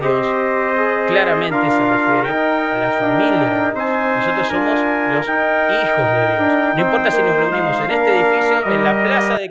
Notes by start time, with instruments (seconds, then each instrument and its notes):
0.00 bassoon C4, trombone G4, trumpet C5 D#5
0.75 trombone G#4
1.50 bassoon D4, trombone F4, trumpet A#4 F5
2.23 bassoon D#4, trombone D#4, trumpet G5
3.01 bassoon D4
3.74 bassoon C4, trumpet C5 G#5
4.49 bassoon D4, trombone F4, trumpet A#4
5.26 trombone D#4, bassoon D#4, trumpet G5
6.37 bassoon D4
6.77 bassoon C4, trumpet C5
7.11 bassoon A#3
7.51 bassoon G#3, trumpet F5
7.87 bassoon A#3, trombone D4, trumpet A#4
8.62 bassoon G3, trombone G4, trumpet D#5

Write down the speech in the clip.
Dios, claramente se refiere a la familia de Dios. Nosotros somos los hijos de Dios. No importa si nos reunimos en este edificio, en la plaza de